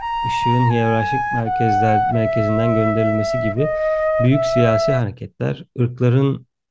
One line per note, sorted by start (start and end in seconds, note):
0.00 0.69 A#5
0.69 1.41 G#5
1.44 2.12 F#5
2.12 3.55 E5
3.56 4.27 D#5
4.29 5.01 E5